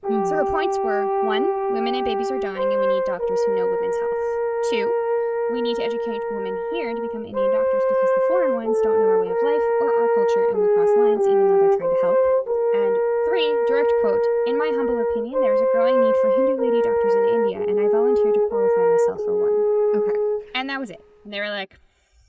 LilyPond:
\new Staff \with { instrumentName = "horn" } { \time 4/4 \tempo 4 = 94 g'1 | c''4 ais'2.~ | ais'2.~ ais'8 c''8~ | c''4. a'4 ais'4.~ |
ais'8 gis'4 g'4 c''4 ais'8~ | ais'1 | c''2 ais'4. gis'8~ | gis'4 ais'4 gis'2 | }